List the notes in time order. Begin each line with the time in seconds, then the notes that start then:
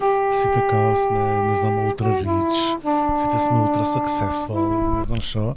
0.00 G4
1.98 F#4
2.22 E4
2.81 D4
4.50 E4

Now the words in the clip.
сите као сме, не знам, ултра рич, сите сме ултра successful или не знам што.